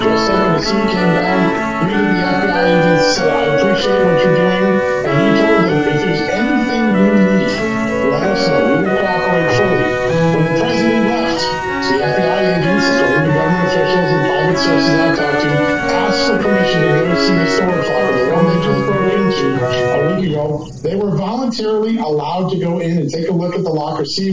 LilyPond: <<
  \new Staff \with { instrumentName = "trumpet" } { \time 4/4 \tempo 4 = 95 a'4 e''2 fis''4 | g''4 fis''4 d''2 | e''4 fis''2 e''4~ | e''4 fis''4 dis''2 |
gis''2 ais''4 gis''4~ | gis''4 a''2 gis''4 | fis''2 dis''4 e''4 | dis''4 cis''2 dis''4 | }
  \new Staff \with { instrumentName = "horn" } { \time 4/4 e'4 a'2. | b'4 cis''4 b'2 | a'2 b'2 | a'8 b'8 cis''4 b'2~ |
b'2~ b'8 cis''8 dis''4 | cis''1 | a'8 b'8 cis''4 b'8 a'8 gis'8 ais'8 | b'2 ais'4 b'4 | }
  \new Staff \with { instrumentName = "cello" } { \time 4/4 cis'8 b8 cis'8 d'8 e'8 cis'8 d'4~ | d'4 cis'4 fis'2 | e'4 d'2. | cis'2 fis'2 |
e'2 fis'2 | f'4 fis'2 e'4 | d'4 cis'4 fis'4 e'8 fis'8 | gis'2 fis'2 | }
  \new Staff \with { instrumentName = "double bass" } { \time 4/4 a8 gis8 a8 b8 cis'8 a8 d'8 cis'8 | b4 ais4 b2 | cis'4 d'4 b4 g4 | a4 ais4 b4 b,4 |
e4 e'4 dis'8 cis'8 b4 | cis'4 fis2 cis'4 | d'4 ais4 b4 cis'4 | gis8 fis8 e8 cis8 fis4 b,4 | }
>>